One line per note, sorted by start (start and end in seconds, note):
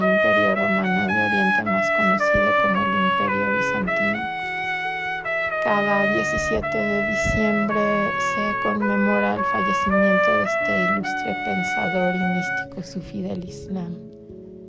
0.00 0.55 D#5
0.55 0.83 E5
0.83 1.08 F#5
1.08 1.63 G#5
1.65 2.19 E5
2.19 2.74 D5
2.74 3.28 C#5
3.28 3.83 B4
3.86 4.14 E5
4.14 5.24 F#5
5.24 5.50 E5
5.50 6.60 D#5
6.62 7.68 E5
7.68 8.78 C#5
8.80 9.35 B4
9.36 9.90 C#5
9.90 10.45 D5
10.45 11.00 E5
11.03 12.68 F#5